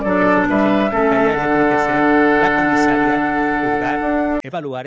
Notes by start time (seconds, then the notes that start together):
0.00 F#3 D4 A4 D5
0.49 G3 B4 E5
0.90 A3 C#4 A4
1.32 D3 D4 F#5
4.00 D4